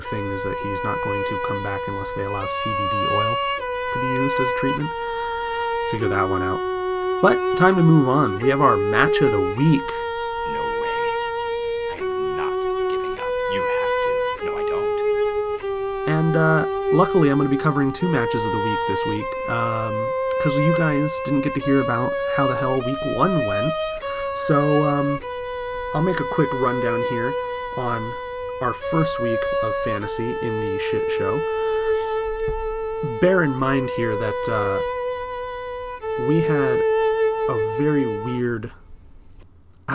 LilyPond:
\new Staff \with { instrumentName = "violin" } { \time 4/4 \tempo 4 = 50 b'2 cis''4 b'4 | ais'4 fis'2 gis'4 | ais'2 fis'4 b'4 | gis'4 g'2 ais'4 |
c''2 cis''4 dis''4 | cis''4 b'2. | cis''4 a'2. | b'2 a'2 | }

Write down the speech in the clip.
thing is that he's not going to come back unless they allow CBD oil to be used as a treatment. Figure that one out. But time to move on. We have our match of the week. No way. I am not giving up. You have to. No, I don't. And uh, luckily, I'm going to be covering two matches of the week this week because um, you guys didn't get to hear about how the hell week one went. So um, I'll make a quick rundown here on our first week of fantasy in the shit show. Bear in mind here that uh, we had a very weird. I